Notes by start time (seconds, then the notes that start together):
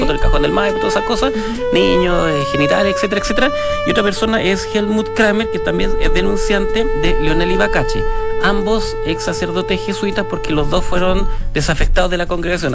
0.00 A4
1.58 B4
2.07 C#5
3.10 D5
4.14 A4